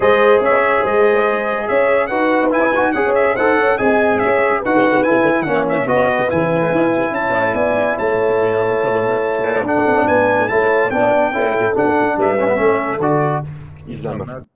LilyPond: <<
  \new Staff \with { instrumentName = "trumpet" } { \time 4/4 \tempo 4 = 143 dis''4 e''4 dis''2 | e''4 fis''4 gis''4 fis''8 e''8 | fis''4 gis''4 e''4 fis''4 | gis''4 fis''8 e''8 dis''4 gis''4~ |
gis''4 a''4 gis''4 a''4~ | a''2. fis''4 | gis''4 a''4 g''2 | fis''4 e''2 d''4 | }
  \new Staff \with { instrumentName = "horn" } { \time 4/4 c''4 cis''4 c''2 | cis''4 b'2 cis''4 | c''8 cis''8 dis''4 cis''4 b'4~ | b'4 cis''4 b'2~ |
b'4 cis''4 d''4 cis''4~ | cis''2. a'4 | b'4 cis''4 d''4 a'4~ | a'4 b'4 a'2 | }
  \new Staff \with { instrumentName = "trombone" } { \time 4/4 gis'1~ | gis'4 fis'4 e'8 fis'8 gis'4 | a'4 gis'2 fis'4 | e'4 cis'4 fis'4 e'4~ |
e'1~ | e'2. d'4~ | d'4 e'4 d'4 e'4 | d'4. cis'16 b16 cis'4 fis'4 | }
  \new Staff \with { instrumentName = "tuba" } { \time 4/4 gis4 cis'4 gis2 | cis'4 dis'4 e'8 dis'8 cis'4 | dis'8 cis'8 c'4 cis'4 dis'4 | e'4 ais4 b4 e4 |
e'4 cis'4 b4 a4~ | a2. d'8 c'8 | b4 a4 b4 cis'4 | d'4 g4 a4 d4 | }
>>